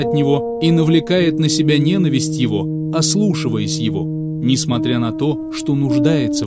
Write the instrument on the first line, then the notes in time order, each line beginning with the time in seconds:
tuba
0.00 A#3
1.17 D#3
4.70 D#4
5.86 D4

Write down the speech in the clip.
от него и навлекает на себя ненависть его, ослушиваясь его, несмотря на то, что нуждается